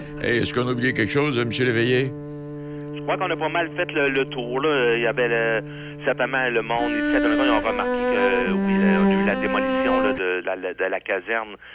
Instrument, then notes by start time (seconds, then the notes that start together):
cello
0.00 D3
6.78 D4
7.62 B3
8.45 G3
9.31 C4